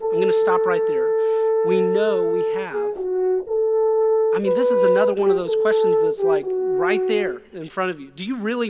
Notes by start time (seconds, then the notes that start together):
0.00 A4
2.70 G#4
2.96 F#4
3.46 A4
4.43 B4
5.17 G4
5.44 A4
6.18 G4
6.42 F#4